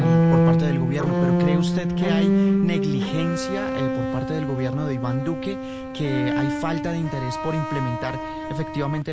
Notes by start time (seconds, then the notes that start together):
0.00 E3
1.04 F3
2.03 G3
3.05 C4
6.03 D4
7.04 D#4